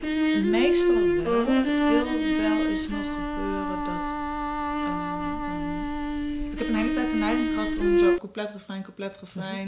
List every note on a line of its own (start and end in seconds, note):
0.02 0.43 D#4
0.43 1.25 F4
1.25 1.45 A#3
1.45 1.64 C4
1.64 2.04 D4
2.04 2.87 D#4
2.91 6.56 D4
6.56 7.80 D#4
7.80 8.18 F4